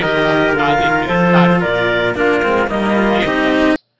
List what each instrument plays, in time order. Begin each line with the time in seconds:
0.00 cello D#3 G4, trumpet A#4, clarinet D#5
0.52 cello D3 F4, clarinet F5
0.81 cello D#3
1.06 cello F3, trumpet A4, clarinet C5
1.61 cello A#2, trumpet A#4, clarinet D5
2.14 cello A#3 D4, trumpet F4, clarinet A#4
2.42 cello G#3 C4
2.66 cello G3 A#3, trumpet D#4, clarinet D#5
2.96 trumpet F4
3.24 cello C4 D#4, trumpet G4